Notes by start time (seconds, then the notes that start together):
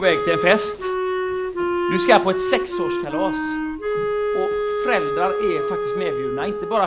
0.01 G#4
0.78 F#4
1.52 F4
2.27 F#4
2.68 F4
3.06 D#4
3.78 G#4